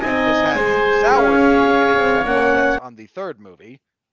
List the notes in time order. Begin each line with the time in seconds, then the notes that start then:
0.00 C4 D#4 D#5 G#5
0.54 G#3 G#4 C5
1.12 C#4 C#5 F5
1.97 C4
2.23 A#3 C#4 F#5